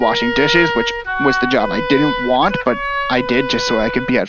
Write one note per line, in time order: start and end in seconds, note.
0.00 1.04 A#4
1.04 1.57 F#4
1.58 2.38 B4
2.41 2.49 C#5
2.49 2.63 B4
2.66 3.15 C#5
3.15 4.22 B4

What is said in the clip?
washing dishes, which was the job I didn't want, but I did just so I could be at